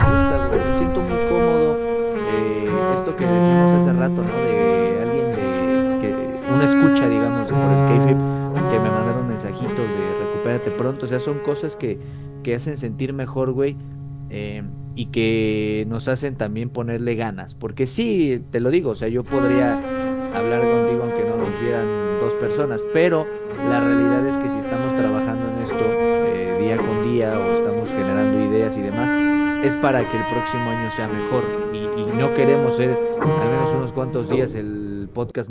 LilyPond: \new Staff \with { instrumentName = "double bass" } { \time 4/4 \tempo 4 = 56 cis'8 c'8 ais4 gis8 fis8 f4 | ais4 c'4 cis'4 cis4 | fis4 gis2 cis4~ | cis1~ |
cis2 cis'8 c'8 ais4 | gis2 cis'4 c'4 | ais4 gis8 ais8 c'4 d'4 | dis'4 gis4 ais4 dis4 | }